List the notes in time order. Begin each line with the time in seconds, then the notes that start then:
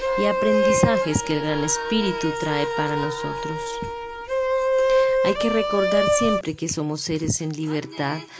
0.00 C5
1.10 A#4
4.28 C5
5.35 D5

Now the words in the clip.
y aprendizajes que el Gran Espíritu trae para nosotros. Hay que recordar siempre que somos seres en libertad,